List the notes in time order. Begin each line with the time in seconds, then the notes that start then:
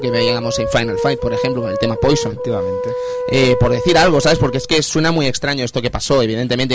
0.00 B4
0.39 C#5
0.80 A#4
1.17 B4
1.56 C#5
1.94 A#4
2.36 B4